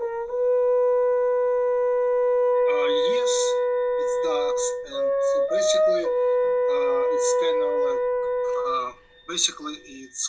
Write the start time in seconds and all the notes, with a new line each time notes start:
0.00 A#4
0.29 B4
4.91 C#5
5.48 D#5
6.03 B4